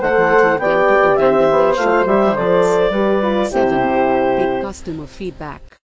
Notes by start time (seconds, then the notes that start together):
0.00 A3 A4 C5 F#5
0.58 B3 G4 D5 G5
1.15 C4 C5 E5
1.50 B3
1.76 A3 F4 F5
2.05 G3 G4 E5
2.35 F3 A4 D5
2.90 G3 G4 B4
3.22 F4
3.49 C3 E4 G4 C5